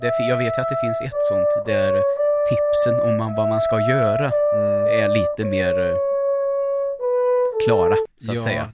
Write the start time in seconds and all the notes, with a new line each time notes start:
0.00 E5
1.11 D5
1.65 C#5
2.16 D5
3.26 E5
4.30 D5
5.40 C#5
6.99 B4
7.52 A4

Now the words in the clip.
det, jag vet ju att det finns ett sånt där tipsen om man, vad man ska göra Mm. är lite mer eh, klara, så att Ja, säga.